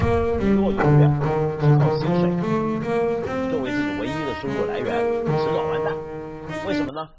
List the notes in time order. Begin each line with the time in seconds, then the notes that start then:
0.00 A#3
0.39 G3
0.82 D3
1.24 D#3
1.61 D3
1.82 D#3
2.04 F3
2.42 A3
2.82 A#3
3.26 C4
3.65 D4
4.04 D#4
4.45 G#3
4.87 A#3
5.27 D#3
6.49 D#4
6.68 D4